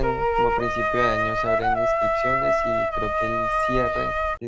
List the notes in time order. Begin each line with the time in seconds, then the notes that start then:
0.02 A#4
0.59 D#5
1.45 E5
1.61 F#5
1.74 E5
2.91 D#5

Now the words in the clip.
en, como principio de año, se abren inscripciones y creo que el cierre de